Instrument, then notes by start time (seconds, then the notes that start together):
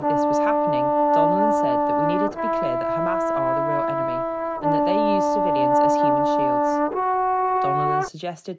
trombone
0.00 D4
2.31 E4
4.60 D4
6.92 F#4